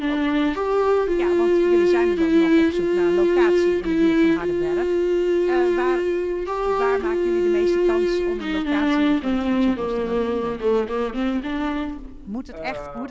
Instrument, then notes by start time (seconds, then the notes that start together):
viola
0.00 D4
0.55 G4
1.07 F4
2.17 E4
2.71 F4
3.84 E4
4.40 F4
6.46 G4
7.01 F4
8.40 D#4
8.65 D4
9.22 C4
9.76 A#3
10.60 A3
10.88 A#3
11.13 C4
11.43 D4